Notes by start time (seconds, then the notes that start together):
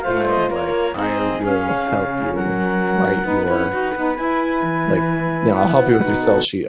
0.00 A3 F4 C5 F5
0.27 D#5
0.49 A#3 A#4 C#5
0.93 C4 D#4 G#4 D#5
1.41 C#4 F5
1.89 C#3
2.34 F#3 A#4 F#5
3.23 B3 D#4 B4
3.46 C#4 E4
3.70 D#4 F#4
3.95 B3 D#4
4.16 E4 G#5
4.62 E3
5.53 B3 F#5
5.77 F#4
5.98 B2 D#4 B4
6.22 A4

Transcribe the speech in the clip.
And I was like, I will help you write your like you know i'll help you with your sell sheet.